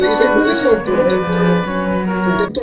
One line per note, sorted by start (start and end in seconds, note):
0.00 0.41 B3
0.00 0.42 D4
0.00 0.82 F#4
0.00 0.44 B4
0.42 0.84 A#3
0.42 0.82 C#4
0.42 0.85 C#5
0.82 1.04 G#3
0.82 1.03 B3
0.82 2.05 B4
0.82 1.66 D5
1.03 1.21 F#3
1.03 1.24 F#4
1.21 1.62 F3
1.21 1.63 G#4
1.63 2.48 F#3
1.63 2.05 C#4
1.63 1.86 C#5
1.86 2.06 B4
2.05 2.27 F#4
2.05 2.47 A#4
2.05 2.48 C#5
2.28 2.48 E4